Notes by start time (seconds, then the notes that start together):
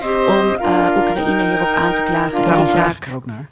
0.00 C4 G4 C5 D#5
0.57 D4 F4 A#4 F5
1.14 D#4 G5
2.31 D4 F4 F5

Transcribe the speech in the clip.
Om uh, Oekraïne hierop aan te klagen. Daarom en die vraag zaak, ik er ook naar.